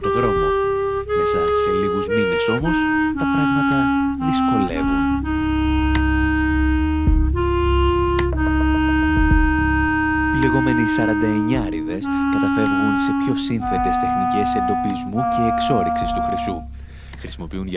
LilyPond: \new Staff \with { instrumentName = "clarinet" } { \time 4/4 \tempo 4 = 115 g'2 gis'2 | ais'4 dis'4 cis'2 | c'4 cis'4 dis'2~ | dis'2 f'2 |
dis'1~ | dis'2. cis'4~ | cis'2 b2~ | b4 ais2. | }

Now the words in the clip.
το δρόμο. Μέσα σε λίγους μήνες όμως, τα πράγματα δυσκολεύουν. Οι λεγόμενοι 49 καταφεύγουν σε πιο σύνθετες τεχνικές εντοπισμού και εξόριξης του χρυσού. Χρησιμοποιούν γι'